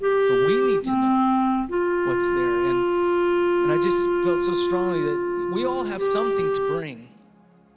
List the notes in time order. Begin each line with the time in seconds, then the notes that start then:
0.00 G4
0.82 C4
1.68 F4
5.96 G4